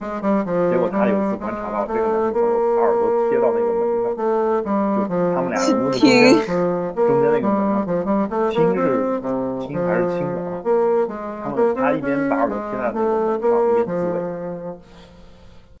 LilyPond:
\new Staff \with { instrumentName = "bassoon" } { \time 4/4 \tempo 4 = 130 gis8 g8 f4 g4 gis4 | a4 ais2.~ | ais4 a4 g4 f4 | c'4 a4 f4 ais4 |
g4 f8 g8 a8 ais8 c'4 | c4 f2 ais4 | gis4 ais8 c'8 cis'4 gis4 | a4 ais4 f2 | }